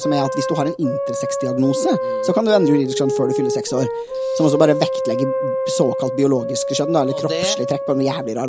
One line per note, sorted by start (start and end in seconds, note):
0.00 0.80 C5
0.82 1.62 C#5
1.62 2.43 C5
2.47 2.83 A#4
2.83 3.65 G#4
3.66 4.07 A#4
4.07 6.32 C5
6.33 8.37 C#5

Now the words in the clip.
som er at hvis du har en intersex-diagnose, så kan du endre juridisk kjønn før du fyller seks år. Som også bare vektlegger såkalt biologiske kjønn, eller Og det- kroppslig trekk, på en jævlig rar